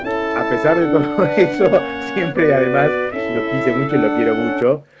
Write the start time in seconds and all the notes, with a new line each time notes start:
0.00 C#4 E4 A4 A5
0.80 D4 F#5
1.17 B4
1.55 A#3 C#4 C#5
2.33 B3 F#4 B4 D5
3.11 C#4 E4 A4 E5
3.89 D4 F#5
4.28 C#4